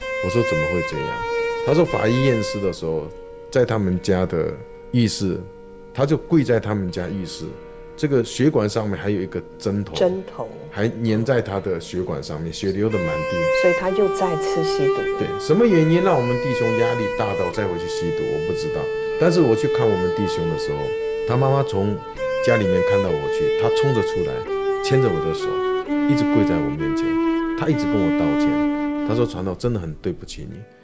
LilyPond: \new Staff \with { instrumentName = "violin" } { \time 4/4 \tempo 4 = 65 c''4 ais'4 c''4 ais'4~ | ais'1~ | ais'1~ | ais'2 c''4 g'4~ |
g'4 b'2 a'4~ | a'1 | c''8 b'8 a'4. g'4 fis'8 | d'4 e'4 d'2 | }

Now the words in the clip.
我说：“怎么会这样？”他说：“法医验尸的时候，在他们家的浴室，他就跪在他们家浴室。”这个血管上面还有一个针头，针头还粘在他的血管上面，血流的蛮低，所以他又再次吸毒了。对，什么原因让我们弟兄压力大到再回去吸毒？我不知道。但是我去看我们弟兄的时候，他妈妈从家里面看到我去，他冲着出来，牵着我的手，一直跪在我面前，他一直跟我道歉。他说：“传道真的很对不起你，